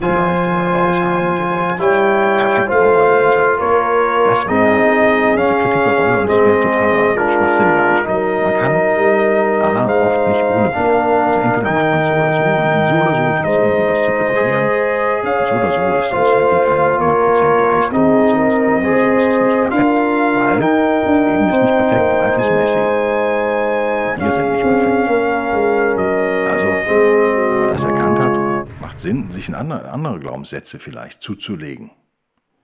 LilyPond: <<
  \new Staff \with { instrumentName = "trumpet" } { \time 4/4 \tempo 4 = 67 gis''2 g''4 f''4 | cis''4 dis''4 f''4 dis''4 | ais'4 dis''2 f''4~ | f''4 g''2 dis''4~ |
dis''4 f''2 cis''4 | dis''2 f''4 g''4~ | g''4 gis''2 f''4~ | f''4 dis''2 cis''4 | }
  \new Staff \with { instrumentName = "horn" } { \time 4/4 c''2 cis''4 c''4 | ais'4 gis'2. | f'4 ais'2 c''4 | ais'2. c''4~ |
c''4 cis''4 c''4 ais'4 | gis'8 ais'8 c''4 ais'2 | c''2. gis'4 | ais'2 gis'8 fis'8 f'4 | }
  \new Staff \with { instrumentName = "trombone" } { \time 4/4 f'2 e'4 f'4~ | f'4 dis'4 cis'4 c'4 | d'4 dis'2. | d'4 dis'2. |
gis'2 f'2 | dis'4 gis'4 f'4 dis'4~ | dis'2. cis'4~ | cis'2 c'4 gis4 | }
  \new Staff \with { instrumentName = "tuba" } { \time 4/4 f2 g4 a4 | ais4 c'4 cis'4 gis4~ | gis4 fis4 g4 gis4 | ais4 dis2 gis4~ |
gis4 cis'4 a4 ais4 | c'2 d'4 dis'8 d'8 | c'8 ais8 gis2 cis'8 c'8 | ais8 gis8 fis4 gis4 cis4 | }
>>